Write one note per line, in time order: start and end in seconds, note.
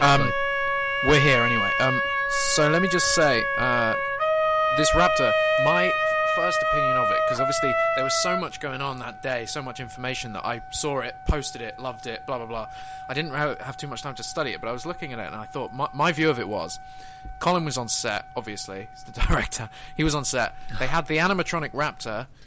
0.00 4.19 C#5
4.19 7.34 D#5
7.37 8.43 E5
8.43 22.11 F#5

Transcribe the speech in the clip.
Um, We're here anyway. Um, so let me just say, uh, this Raptor, my first opinion of it, because obviously there was so much going on that day, so much information that I saw it, posted it, loved it, blah blah blah. I didn't have too much time to study it, but I was looking at it and I thought my, my view of it was, Colin was on set. Obviously, he's the director. He was on set. They had the animatronic Raptor.